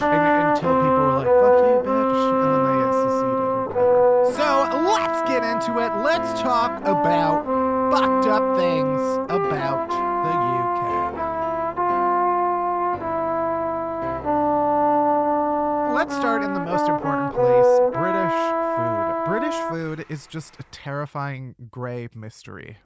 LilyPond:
\new Staff \with { instrumentName = "trombone" } { \time 4/4 \tempo 4 = 97 d'4 c'4 b4 c'4~ | c'2 b4 e'4~ | e'2. d'4 | c'2. g'8 e'8 |
f'2 e'4 f'4~ | f'4 e'2 d'4~ | d'2 cis'4 d'8 cis'8 | b4 e'2. | }